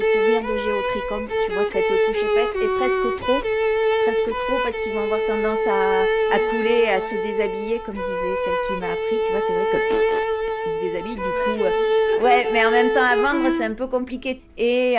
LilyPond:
\new Staff \with { instrumentName = "violin" } { \time 4/4 \tempo 4 = 140 a'4 b'2 a'8 gis'8 | a'4 gis'4 fis'4. b'8 | a'2 b'4 a'4~ | a'1~ |
a'2~ a'8 b'4.~ | b'8 a'2.~ a'8~ | a'2 b'4 a'4~ | a'8 gis'8 a'4. gis'8 e'4 | }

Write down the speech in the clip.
couvrir de géotrichum. Tu vois, cette couche épaisse est presque trop presque trop parce qu'ils vont avoir tendance à, couler, à se déshabiller, comme disait celle qui m'a appris. Tu vois, c'est vrai que ils se déshabillent du coup. Euh, ouais, mais en même temps à vendre, c'est un peu compliqué. Et